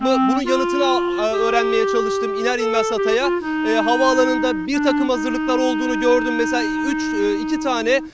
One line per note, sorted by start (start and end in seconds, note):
0.00 0.42 C4
0.43 1.28 F4
1.30 2.56 G4
2.56 2.95 A4
2.95 3.17 G4
3.20 3.40 F4
3.40 4.68 D#4
4.69 5.10 D4
5.10 8.08 D#4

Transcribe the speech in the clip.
mı bunun yanıtını öğrenmeye çalıştım iner inmez Hatay'a. E, havaalanında bir takım hazırlıklar olduğunu gördüm. Mesela 3 2 tane